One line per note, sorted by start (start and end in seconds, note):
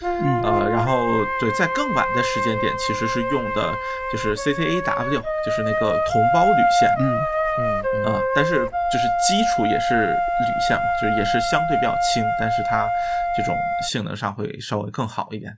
0.01 0.86 F4
0.86 4.34 C5
4.35 5.22 C#5
5.22 6.09 D#5
6.09 6.95 F5
6.95 7.82 D#5
7.83 8.70 C5
8.71 13.89 F5